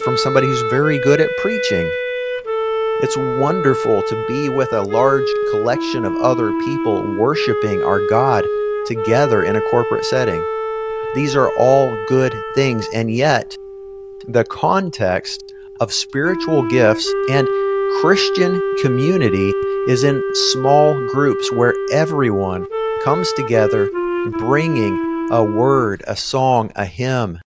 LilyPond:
\new Staff \with { instrumentName = "clarinet" } { \time 4/4 \tempo 4 = 74 a'4 b'2 a'4~ | a'2 gis'4 e'4~ | e'4 gis'2 a'4~ | a'1 |
g'1 | e'4 g'2.~ | g'1 | a'4 g'8 f'8 e'2 | }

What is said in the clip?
from somebody who's very good at preaching. It's wonderful to be with a large collection of other people worshiping our God together in a corporate setting. These are all good things. And yet, the context of spiritual gifts and Christian community is in small groups where everyone comes together bringing a word, a song, a hymn